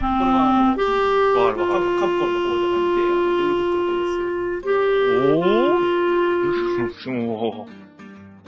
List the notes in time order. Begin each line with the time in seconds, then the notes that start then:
0.01 C4
0.76 G4
1.54 F4
4.63 G4
5.37 F4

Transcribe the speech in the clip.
これはあの、うん。わかるわかるカプ。カプコンの方じゃなくて、あの、ルールブックの方ですよ。おおルフお